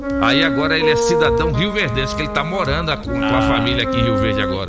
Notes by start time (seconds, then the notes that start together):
0.00 C#4
0.79 A#3
1.52 G#3
3.05 C#4
3.82 C4